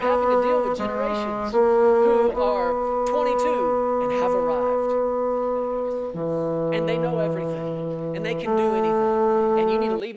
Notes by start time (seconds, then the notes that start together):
0.00 B3
0.78 G#3
1.51 A#3
2.33 B3
6.13 E3
8.44 A3